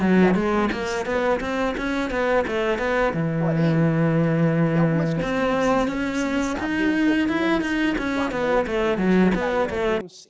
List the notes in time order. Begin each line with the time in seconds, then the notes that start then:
0.00 F#3
0.34 G#3
0.71 A#3
1.05 B3
1.40 C4
1.77 C#4
2.10 B3
2.47 A3
2.78 B3
3.13 E3
5.21 C4
5.87 C#4
6.59 D#4
7.28 E4
7.61 D#4
7.98 C#4
8.31 B3
8.66 A3
8.97 F#3
9.34 B3
9.69 A3